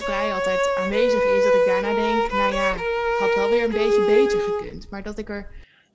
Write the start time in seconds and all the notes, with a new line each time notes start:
0.00 C#5
0.91 B4
1.83 A#4
2.30 B4
2.51 C#5
2.77 A#4
3.71 G#4